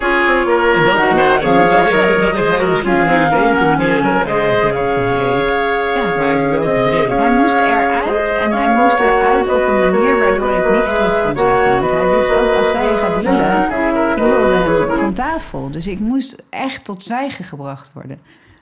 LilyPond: <<
  \new Staff \with { instrumentName = "flute" } { \time 4/4 \tempo 4 = 127 cis''2 fis''4 f''4 | dis''2 f''4. fis''8 | gis''4 dis''4 f''2~ | f''2 dis''4 f''4~ |
f''4 dis''4 f''4 fis''4 | dis''4 cis''4 dis''4 e''4 | fis''4 dis''2 e''4 | fis''4 e''4 dis''4 cis''4 | }
  \new Staff \with { instrumentName = "oboe" } { \time 4/4 gis'4 ais'4. c''8 cis''4~ | cis''4 c''8 ais'8 gis'4 ais'4 | gis'8 ais'8 c''4 cis''2~ | cis''2 dis''4 cis''4~ |
cis''4 c''4 cis''2 | b'4 cis''4 b'2 | cis''4 b'2. | ais'4 gis'8 ais'8 b'4. ais'16 gis'16 | }
  \new Staff \with { instrumentName = "clarinet" } { \time 4/4 f'2 fis'4 gis'4 | ais'4 gis'8 fis'8 f'8 dis'8 cis'4~ | cis'4 gis'2.~ | gis'1~ |
gis'2. fis'4~ | fis'2. gis'4 | fis'2. gis'4 | cis'8 dis'8 e'4 fis'4 gis'8 e'8 | }
  \new Staff \with { instrumentName = "bassoon" } { \time 4/4 cis'8 c'8 ais4 dis'4 f4 | fis4 gis4 cis'8 c'8 ais4 | f8 fis8 gis4 cis2~ | cis4 cis'4 c'4 cis'4~ |
cis'4 gis4 cis'8 b8 ais4 | b4 ais4 b8 ais8 gis4 | ais4 b4 ais4 gis4 | fis4 cis4 dis8 b,8 e8 cis8 | }
>>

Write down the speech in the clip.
En dat, Nou, eh, ik moet dat, zeggen- heeft, dat heeft hij misschien op een hele lelijke manier ge, gevreekt. Ja. Maar hij heeft het wel gevreekt. Hij moest eruit en hij moest eruit op een manier waardoor ik niks terug kon zeggen. Want hij wist ook, als zij gaat lullen, ik lulde hem van tafel. Dus ik moest echt tot zwijgen gebracht worden.